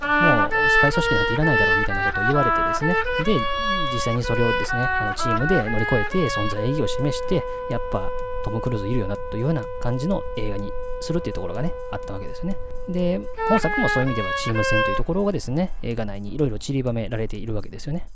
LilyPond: \new Staff \with { instrumentName = "oboe" } { \time 4/4 \tempo 4 = 128 d'4 a'4 ais'4 a'4 | g'8 fis'8 e'4 a'8 b'8 cis''4~ | cis''4 b'4 fis'4 e'8 fis'8 | gis'4 cis''4 b'2~ |
b'1~ | b'1~ | b'1~ | b'8 a'8 gis'4 cis''4 c''4 | }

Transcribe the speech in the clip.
もうスパイ組織なんていらないだろうみたいなことを言われてですね、で、実際にそれをですね、あのチームで乗り越えて存在意義を示して、やっぱトム・クルーズいるよなというような感じの映画にするっていうところがね、あったわけですよね。で、本作もそういう意味ではチーム戦というところがですね、映画内にいろいろ散りばめられているわけですよね。